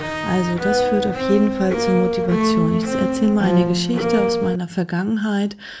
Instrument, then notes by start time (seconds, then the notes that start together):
double bass
0.00 D#4
0.58 B3
1.14 C4
1.73 A#3
2.30 A3
2.85 C4
3.40 F3
4.00 A#3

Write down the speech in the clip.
Also das führt auf jeden Fall zur Motivation. Ich erzähle mal eine Geschichte aus meiner Vergangenheit.